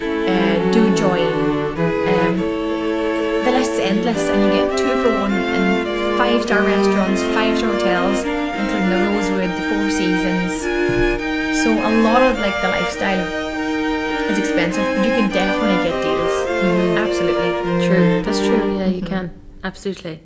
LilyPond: <<
  \new Staff \with { instrumentName = "violin" } { \time 4/4 \tempo 4 = 102 a'2. b'4 | cis''2. d''4 | e''4 f''4 d''4 dis''4~ | dis''4 d''8 dis''8 f''2 |
g''2 gis''4 g''4 | gis''4 f''4 g''2~ | g''4 gis''4 g''8 f''8 dis''4 | f''8 dis''8 d''4 c''4 ais'4 | }
  \new Staff \with { instrumentName = "violin" } { \time 4/4 e'4 fis'2 gis'4 | a'2. g'4~ | g'4 f'2 g'4 | f'2 ais'2~ |
ais'1 | c''4 d''4 dis''4 ais'4~ | ais'4 c''4 d''4 c''4~ | c''4. ais'4 a'8 g'4 | }
  \new Staff \with { instrumentName = "viola" } { \time 4/4 cis'2 d'4 e'4~ | e'2. d'4 | c'2 ais2 | c'4 ais8 c'8 d'8 dis'8 f'8 d'8 |
dis'2 f'4 dis'4~ | dis'4 ais'2 dis'4~ | dis'2 d'4 g'4 | f'2~ f'8 dis'8 d'4 | }
  \new Staff \with { instrumentName = "cello" } { \time 4/4 a8 g8 fis8 e8 d4 e16 cis,16 e8 | a2. b4 | c'4 a4 gis4 g4 | a4 ais4. c'8 d'8 ais8 |
dis'2 d'4 dis'4 | c'4 ais4 dis'2 | d'4 c'4 b4 c'8 ais8 | a4 ais4 f4 g4 | }
>>